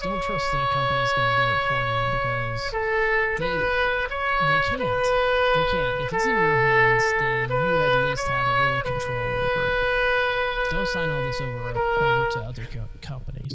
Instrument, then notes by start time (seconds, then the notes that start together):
oboe
0.00 C#5
2.72 A4
3.40 B4
4.10 C#5
4.78 B4
6.11 A4
7.49 B4
8.16 C#5
8.84 B4
11.74 A#4